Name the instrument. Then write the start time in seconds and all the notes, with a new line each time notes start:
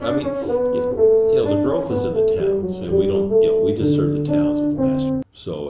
tuba
0.00 D4
0.22 C#4
0.48 B3
0.97 A3
1.44 D4
1.67 C#4
1.89 B3
2.13 A3
2.39 G3
2.62 F#3
2.89 G3
3.29 A3
3.80 D3
4.27 D4
4.77 C4